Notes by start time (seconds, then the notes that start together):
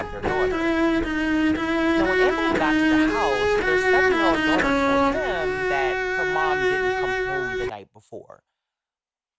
0.00 G#4
0.28 F#4
0.51 E4
1.03 D#4
1.56 E4
2.04 F#4
2.29 E4
2.58 D#4
3.08 G#4
3.61 F#4
4.11 E4
4.34 D#4
4.62 C#4
5.13 F#4